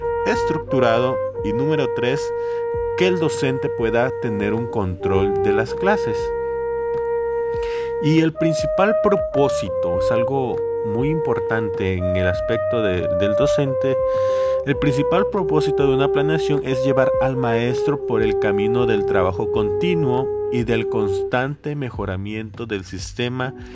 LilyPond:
\new Staff \with { instrumentName = "horn" } { \time 4/4 \tempo 4 = 90 ais'4 c''4 ais'2~ | ais'2.~ ais'8 g'8~ | g'8 ais'2.~ ais'8~ | ais'8 dis''4. d''8 c''4 ais'8~ |
ais'2 dis''4. d''8~ | d''8 c''4. b'4 g'4~ | g'4 c''4 ais'8 gis'8 g'4~ | g'4 gis'2 g'4 | }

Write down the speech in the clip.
estructurado. Y número tres, que el docente pueda tener un control de las clases. Y el principal propósito es algo muy importante en el aspecto del docente, el principal propósito de una planeación es llevar al maestro por el camino del trabajo continuo y del constante mejoramiento del sistema